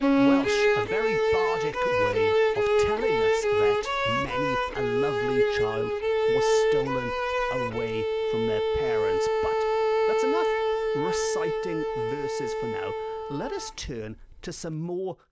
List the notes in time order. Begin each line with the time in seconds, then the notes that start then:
0.00 C#4
0.43 G#4
0.87 A4
1.73 B4
2.13 A4
2.55 G#4
3.00 A4
3.42 G#4
3.84 C#5
4.28 B4
4.74 G#4
6.01 A4
6.86 B4
7.72 A4